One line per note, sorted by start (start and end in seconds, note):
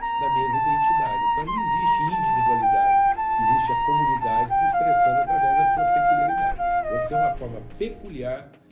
0.00 0.52 A#5
0.52 1.04 A5
1.04 1.43 A#5
1.46 1.57 C6
1.57 2.10 A#5
2.10 2.61 A5
2.61 3.14 G5
3.16 3.66 A5
3.66 4.18 A#5
4.20 4.46 A5
4.49 4.73 G5
4.73 5.25 F5
5.26 5.77 G5
5.77 6.27 F5
6.27 6.54 G5
6.58 6.83 F5
6.83 7.09 D#5
7.11 7.37 F5